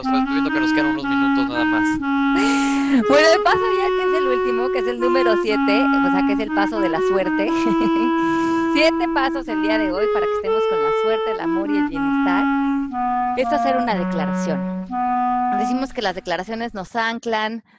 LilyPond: \new Staff \with { instrumentName = "clarinet" } { \time 4/4 \tempo 4 = 121 c'8 cis'8 dis'4 cis'4 dis'4 | cis'2 gis'4 fis'4~ | fis'2 f'4 cis'4~ | cis'4 dis'8 e'8 fis'8 dis'8 e'4~ |
e'2. dis'4 | gis'4 a'2 e'8 d'8 | cis'2 b4 ais4 | fis2 b2 | }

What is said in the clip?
Estoy, viendo que nos quedan unos minutos nada más. Bueno, el paso ya que es el último, que es el número siete, o sea, que es el paso de la suerte. siete pasos el día de hoy para que estemos con la suerte, el amor y el bienestar. Es hacer una declaración decimos que las declaraciones nos anclan,